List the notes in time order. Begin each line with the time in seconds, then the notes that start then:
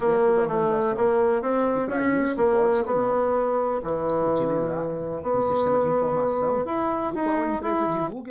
0.00 A#3
0.48 A3
0.97 A#3
1.42 C4
1.88 C#4
2.36 A#3
2.85 B3
3.83 E3
5.22 B3
6.65 E4
7.14 D#4
7.62 E4